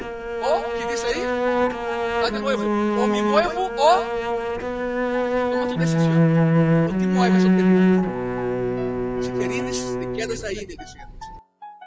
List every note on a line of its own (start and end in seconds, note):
0.00 1.13 A#3
1.13 1.70 B3
1.70 2.28 A#3
2.29 3.44 G#3
3.44 4.59 A#3
4.60 5.75 B3
5.75 6.89 E3
6.89 8.05 F#3
8.06 10.36 B2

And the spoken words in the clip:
ou, que diz aí? Lá de novo. Ou me muevo, ou toma tu decisão. Ou te mueves ou te rindes. Se te rindes, te quedas aí no deserto.